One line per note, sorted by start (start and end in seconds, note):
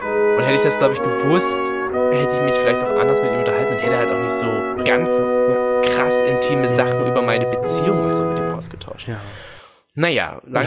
0.00 0.96 G#3
0.00 0.95 D#4
0.00 0.97 G#4
0.00 0.93 B4
0.93 1.91 A#3
0.93 1.90 C#4
0.93 1.88 C#5
1.00 2.85 F#4
1.91 2.86 B3
1.91 3.82 B3
1.91 2.85 D#5
2.85 3.80 G#3
2.85 3.80 G#4
2.85 4.75 E5
3.80 4.75 A#3
3.80 4.78 C#4
3.80 7.63 F#4
4.77 6.67 B3
4.77 8.59 B3
4.77 7.62 D#5
6.67 7.62 B2
7.63 8.58 E3
7.63 8.58 E4
7.63 8.58 G#4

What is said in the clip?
Und hätte ich das, glaube ich, gewusst, hätte ich mich vielleicht auch anders mit ihm unterhalten und hätte halt auch nicht so ganz ja. krass intime Sachen über meine Beziehung und so mit ihm ausgetauscht. Ja. Naja, lange.